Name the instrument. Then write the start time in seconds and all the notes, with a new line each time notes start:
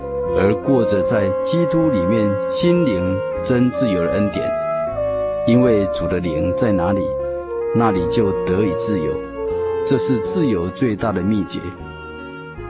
horn
0.00 B4
0.62 C5
3.71 D5
4.33 E5
4.95 D5
6.23 C5
7.47 A#4
9.34 A4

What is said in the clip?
而过着在基督里面心灵真自由的恩典。因为主的灵在哪里，那里就得以自由，这是自由最大的秘诀。